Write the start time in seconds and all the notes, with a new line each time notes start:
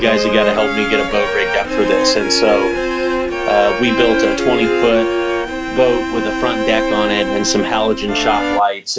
0.00 G#3 G#4 C5 D#5
0.56 C#4 C#5 F5
1.09 A#3 A#4 G5
1.64 C4 D#4 C5 G#5
2.16 C#4 F4 A#4
2.73 C4 C5
3.28 A#3 C#5 G5
3.84 C4 E4 C5
4.09 C#4
4.37 F4 G#4 F5
4.65 C4
4.92 A#3 C#5 G5
5.45 C4 E4 C5
8.07 A3 D4 F5
8.33 B3 D5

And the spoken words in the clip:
guys have got to help me get a boat rigged up for this." And so uh, we built a 20 foot boat with a front deck on it and some halogen shop lights